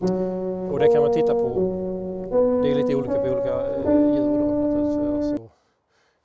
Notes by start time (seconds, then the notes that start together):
0.01 F#3
0.77 A#3
1.54 F#3
2.31 B3
3.07 C#4
3.85 D4